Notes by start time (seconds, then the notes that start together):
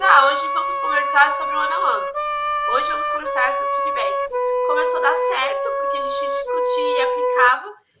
0.00 C#5
2.13 D5
3.21 C#5
4.30 B4
5.38 C#5
6.44 B4